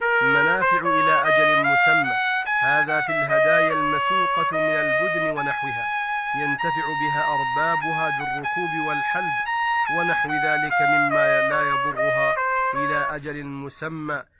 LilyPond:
\new Staff \with { instrumentName = "trumpet" } { \time 4/4 \tempo 4 = 146 ais'4. c''8 cis''4 dis''4 | f''4 fis''4 gis''4 fis''8 e''8 | dis''4 cis''2 dis''4~ | dis''4 gis''2. |
ais''2. gis''4 | fis''8 gis''2~ gis''8 ais''4 | gis''4 fis''4 f''4 dis''4 | cis''4 dis''4 c''4 cis''4 | }